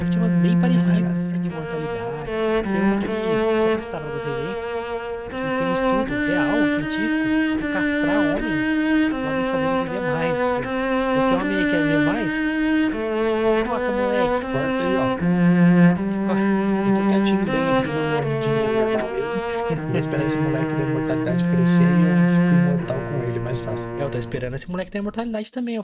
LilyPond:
\new Staff \with { instrumentName = "cello" } { \time 4/4 \tempo 4 = 79 f2 ais4 a8 g8 | a4 ais2 c'4 | d'4 dis'4 d'4 dis'4 | c'4 b4 c'4 d'4 |
dis'4 a4 b4 c'4 | f4 g2 c'8 ais8 | a4 ais4 dis2 | f2 ais,2 | }